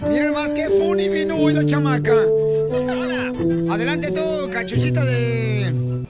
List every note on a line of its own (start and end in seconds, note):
0.01 0.67 D4
0.67 1.35 G3
1.35 2.02 D3
2.04 2.69 A3
2.69 3.37 B3
3.39 4.04 E3
4.04 4.72 F#3
4.73 6.05 B2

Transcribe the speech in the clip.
Miren más que funny vino hoy la chamaca. Adelante tú, cachuchita de...